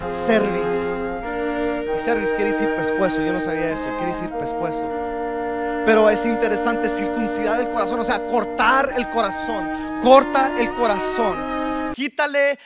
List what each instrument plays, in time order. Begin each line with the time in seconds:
0.00 bassoon F3, cello C4, viola G#4, flute F5
1.21 bassoon A#3, cello D4, viola A#4
1.85 bassoon D#3, cello D#4, flute G5
3.68 bassoon G#3, viola C5, flute G#5
3.98 flute G5
4.12 flute G#5
4.28 bassoon A#3, viola A#4, flute F5
4.89 cello D4
8.88 bassoon D#4, cello D#4, flute G5
9.77 flute G#5
10.10 bassoon D4, cello F4, flute A#5
10.70 bassoon D#4, cello F#4, viola D#5
11.32 bassoon C4, cello D#4, flute G#5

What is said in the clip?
cerviz. Y cerviz quiere decir pescuezo, yo no sabía eso, quiere decir pescuezo. Pero es interesante, circuncidad del corazón, o sea, cortar el corazón, corta el corazón. Quítale